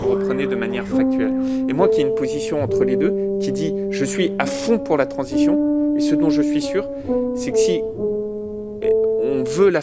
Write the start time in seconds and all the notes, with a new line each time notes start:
0.00 G3
0.91 C4
1.77 A3
2.67 G3
4.42 C#4
5.31 D4
6.59 C#4
7.07 B3
7.50 A3
7.97 G#3
8.80 A3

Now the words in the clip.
le reprenez de manière factuelle. Et moi qui ai une position entre les deux, qui dit je suis à fond pour la transition, et ce dont je suis sûr, c'est que si on veut la